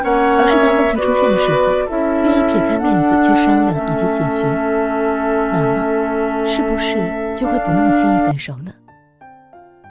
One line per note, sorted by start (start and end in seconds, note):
0.00 0.93 A#3
0.00 0.92 C#4
0.00 0.95 C#5
0.00 0.50 F#5
0.50 0.96 E5
0.93 1.86 B3
0.93 1.88 F#4
0.93 1.85 B4
0.93 1.89 D5
1.85 2.81 C#4
1.85 2.79 E4
1.85 8.31 A4
1.85 2.78 E5
2.78 3.72 D4
2.78 3.73 D4
2.78 3.71 F#5
3.73 7.41 A3
3.73 7.41 C#4
3.73 7.42 E5
7.41 8.31 D4
7.41 8.31 F5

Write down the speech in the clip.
而是当问题出现的时候，愿意撇开面子去商量以及解决。那么，是不是就会不那么轻易分手呢？